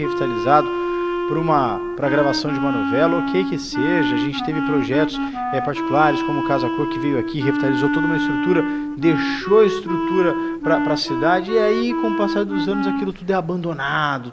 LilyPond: \new Staff \with { instrumentName = "clarinet" } { \time 4/4 \tempo 4 = 147 f'1~ | f'4 dis'4 cis'2~ | cis'4 d'4. cis'16 b16 cis'4 | d'8 cis'8 b4 e'2~ |
e'2 d'2~ | d'2 cis'4 fis'4 | e'2 d'4 e'4 | fis'4 e'4. d'8 cis'4 | }